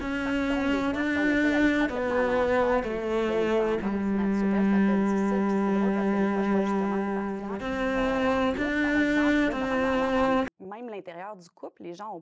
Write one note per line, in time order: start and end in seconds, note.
0.00 0.94 C#4
0.94 1.89 D4
1.89 2.83 B3
2.83 3.78 A3
3.81 7.60 G3
7.60 8.55 C4
8.57 9.52 D4
9.52 10.47 C4